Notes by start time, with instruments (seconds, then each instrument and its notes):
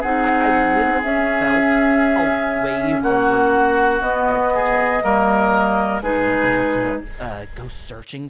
0.00 bassoon C4, clarinet D#4, oboe G#4, flute F#5
1.02 clarinet C#4, bassoon C#4, flute E5
3.01 bassoon A#3, oboe F#4, flute F#5
4.01 bassoon B3, clarinet B3, flute D#5
4.53 oboe G#4
5.01 bassoon G3, clarinet A#3, oboe A#4
6.01 bassoon G#3, clarinet D#4, oboe G#4, flute B4